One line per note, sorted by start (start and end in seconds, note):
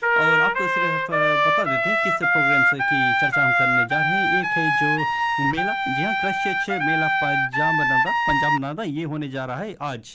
0.02 0.55 A#4
0.55 1.10 C5
1.11 1.65 D5
1.65 2.20 E5
2.21 2.77 F5
2.78 3.32 G5
3.32 3.87 F5
3.89 4.42 G5
4.42 4.97 G#5
4.97 5.53 A#5
5.56 6.67 G5
6.68 6.80 F5
6.80 7.49 G5
7.52 8.06 A5
8.06 8.58 A#5